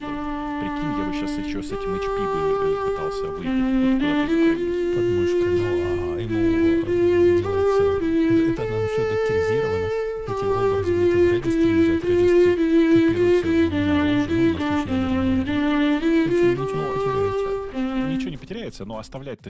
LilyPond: \new Staff \with { instrumentName = "viola" } { \time 4/4 \tempo 4 = 105 d'2. g'4~ | g'2 c'4 d'8 e'8 | f'2. e'4 | f'4 g'4 e'4 a'4~ |
a'2 g'4 f'4 | e'4 f'4 e'4 f'8 e'8 | d'4 e'8 d'8 c'4 d'4 | e'8 f'8 g'2 c'4 | }